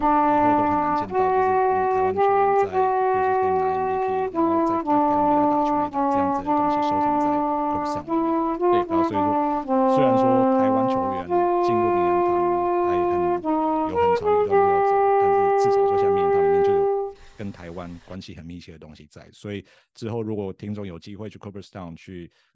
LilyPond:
\new Staff \with { instrumentName = "saxophone" } { \time 4/4 \tempo 4 = 112 d'2 fis'2 | g'4 fis'2. | e'4 d'2 cis'4 | d'2. e'4 |
f'8 e'8 d'4 c'2~ | c'4 f'2.~ | f'4 dis'4 ais'8 gis'8 g'4~ | g'1 | }